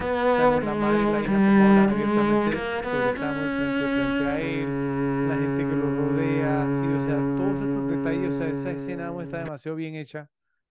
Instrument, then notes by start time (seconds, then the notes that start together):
cello
0.00 B3
0.61 G#3
1.27 G3
1.89 G#3
2.53 A#3
2.83 B3
3.16 C#4
4.40 C#3